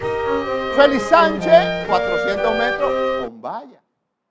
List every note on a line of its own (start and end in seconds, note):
0.00 0.25 D#4
0.00 0.94 G4
0.00 0.45 A#4
0.00 1.40 D#5
0.25 0.46 C#4
0.45 0.70 C4
0.45 1.15 C5
0.71 0.94 A#3
0.94 1.15 G#3
0.94 1.40 G#4
1.15 1.37 G3
1.15 1.39 D5
1.37 1.84 F3
1.37 2.35 A#4
1.37 1.86 D#5
1.37 1.87 G5
1.86 2.33 A#3
1.86 2.80 D5
1.86 2.35 F5
2.35 2.82 B3
2.35 3.28 G4
2.35 2.79 G5
2.79 3.28 C4
2.79 3.27 C5
2.79 3.26 D#5